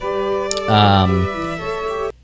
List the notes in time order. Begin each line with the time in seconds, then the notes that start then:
0.00 G3 G4 B4 D5
0.50 A4 D5
0.81 F#3
1.05 G3 B4 E5
1.33 E3
1.58 A3 A4 C#5
1.88 G4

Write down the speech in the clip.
Um